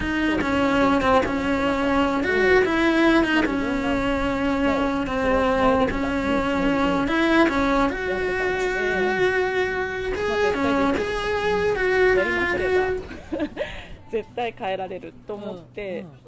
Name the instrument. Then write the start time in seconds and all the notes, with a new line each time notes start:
cello
0.00 D#4
0.41 C#4
1.01 C4
1.25 C#4
2.23 F#4
2.65 E4
3.24 D#4
3.45 C#4
5.06 C4
5.90 C#4
7.07 E4
7.49 C#4
7.89 F#4
10.14 G#4
10.54 C#4
10.97 G#4
11.76 F#4
12.16 F4
12.58 F#4